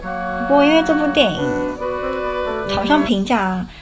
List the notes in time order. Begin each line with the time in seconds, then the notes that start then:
0.00 F#3 A#3 F#4 C#5
1.32 B2 D4 B4
1.76 B3 F#4 B4 D5
2.01 C4
2.21 B3
2.44 A3
2.64 G3 G4
2.87 C#5 E5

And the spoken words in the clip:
不过因为这部电影好像评价